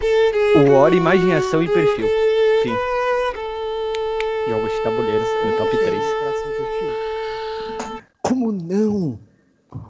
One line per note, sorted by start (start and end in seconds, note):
0.01 0.32 A4
0.32 0.65 G#4
0.68 1.65 F#4
1.65 1.98 G#4
2.01 2.67 A4
2.67 3.33 B4
3.35 8.00 A4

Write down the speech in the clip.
O War, imaginação e perfil. Enfim. Jogos de tabuleiro. Eu meu top achei 3. graça em perfil. Como não?